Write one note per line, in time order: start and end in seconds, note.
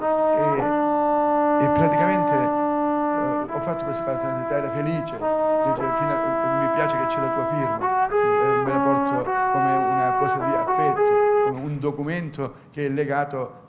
0.00 0.58 D#4
0.59 3.47 D4
3.47 5.20 E4
5.20 5.78 D#4
5.79 7.80 E4
7.80 8.09 F#4
8.10 8.66 G#4
8.66 9.24 C#4
9.25 10.40 F#4
10.40 10.67 E4
10.67 10.95 F#4
10.96 11.53 G#4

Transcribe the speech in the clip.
E, e praticamente eh, ho fatto questa carta d'identità, era felice, dice mi piace che c'è la tua firma, eh, me la porto come una cosa di affetto come un documento che è legato,